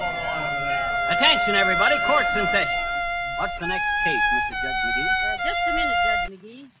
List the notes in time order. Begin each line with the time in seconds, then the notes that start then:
0.00 F5
3.61 G#5
4.51 F#5
5.38 F5